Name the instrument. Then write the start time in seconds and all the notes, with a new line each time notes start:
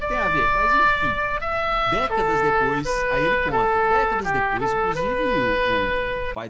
oboe
0.00 D5
1.41 E5
2.09 A4
2.85 B4
3.51 A4
4.24 G4
4.59 A4
4.95 B4